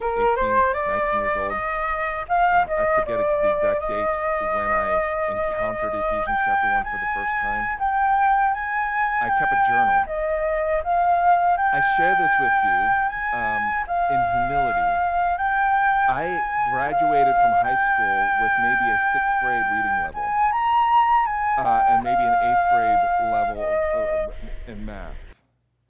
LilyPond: \new Staff \with { instrumentName = "flute" } { \time 4/4 \tempo 4 = 79 ais'8 c''8 d''4 dis''4 f''8 dis''8 | d''4 dis''2.~ | dis''16 g''8. gis''4~ gis''16 g''4 gis''8.~ | gis''16 g''4 dis''4 f''4 g''8.~ |
g''4~ g''16 gis''4 f''4.~ f''16~ | f''16 g''4 gis''4 f''4 g''8.~ | g''2~ g''8 gis''8 ais''4 | gis''8 g''8 f''2 dis''4 | }